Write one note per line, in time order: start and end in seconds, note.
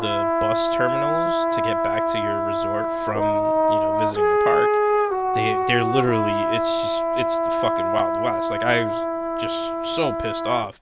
0.00 3.15 E4
3.16 4.13 D#4
4.14 5.10 G#4
5.10 6.06 F#4
6.06 10.66 E4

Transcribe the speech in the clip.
the bus terminals to get back to your resort from you know visiting the park they they're literally it's just it's the fucking wild west. Like i was just so pissed off